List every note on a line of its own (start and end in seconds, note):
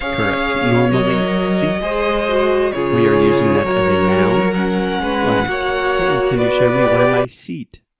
0.00 0.90 C#4
0.00 0.90 G#4
0.00 1.80 C#5
0.00 0.89 F5
0.90 1.80 F#3
0.90 1.80 A#4
0.90 2.72 D#5
1.80 2.71 G#3
1.80 2.26 G#4
1.80 2.73 C5
2.28 2.73 F#4
2.72 3.62 C#3
2.72 3.63 F4
2.72 3.65 G#4
2.72 4.53 C#5
3.62 4.99 F#3
3.62 4.54 F#4
3.62 5.01 A#4
4.55 5.45 C#4
4.55 6.36 F#5
4.99 5.45 G#3
4.99 5.47 B4
5.45 6.37 A#3
5.45 6.80 F#4
5.45 6.37 C#5
6.37 7.25 B3
6.37 7.25 B4
6.37 7.25 D5
6.80 7.25 G4